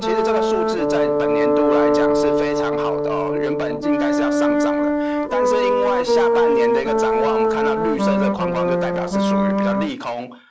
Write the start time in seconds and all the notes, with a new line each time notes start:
0.00 A3
0.76 D3
3.80 D4
5.29 B3
6.06 A#3
6.84 A3
7.97 G3
8.37 F3
9.10 G3